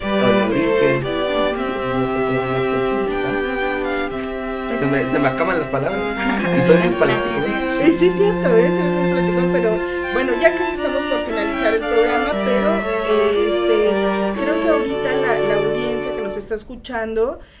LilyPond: <<
  \new Staff \with { instrumentName = "violin" } { \time 4/4 \tempo 4 = 117 d''4 c''4 d''4 e''4~ | e''2 g''4. f''8 | e''2.~ e''8 f''8~ | f''8 gis''4 g''2 a''8~ |
a''2.~ a''8 g''8 | a''4 ais''4 a''8 g''8 f''4 | e''2 d''2 | cis''4 d''2. | }
  \new Staff \with { instrumentName = "violin" } { \time 4/4 b'4 a'4 g'2~ | g'1~ | g'2.~ g'8 gis'8 | ais'8 c''4 cis''4 c''4.~ |
c''1~ | c''4 d''4 e''4 d''4~ | d''4 cis''4 d''4 ais'4 | a'1 | }
  \new Staff \with { instrumentName = "viola" } { \time 4/4 g'4 e'8 f'8 e'8 d'8 c'4~ | c'2 d'8. c'16 d'4 | c'1~ | c'8 f'2 e'4 f'8~ |
f'1~ | f'2 e'4 a'4 | ais'4 a'8 g'8 f'4 g'4 | e'4 fis'2. | }
  \new Staff \with { instrumentName = "cello" } { \time 4/4 g4 a4 b4 c'4 | c4 c'4 b2 | c'2.~ c'8 gis8 | g8 f4 ais4 c'4 f8~ |
f2. f'4 | e'4 d'4 cis'4 d'4 | g4 a4 ais4 g4 | a4 d2. | }
>>